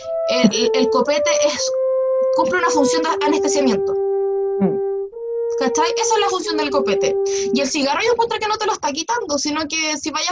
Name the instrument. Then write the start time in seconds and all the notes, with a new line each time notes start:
horn
0.00 E5
0.51 A4
1.04 D5
1.56 C5
2.58 B4
3.06 G4
5.12 A#4
6.41 G#4
6.66 G4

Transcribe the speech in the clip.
el, el copete es cumple una función de anestesiamiento. Mm. ¿Cachai? Esa es la función del copete. Y el cigarro yo encuentro que no te lo está quitando, sino que si vayas